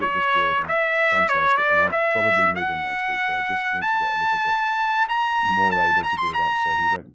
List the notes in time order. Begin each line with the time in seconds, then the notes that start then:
0.00 C#5
0.68 E5
1.28 C#5
1.57 D5
1.91 E5
2.55 F#5
3.81 A5
5.08 A#5
5.70 A5
6.03 A#5
6.17 C6
6.33 A#5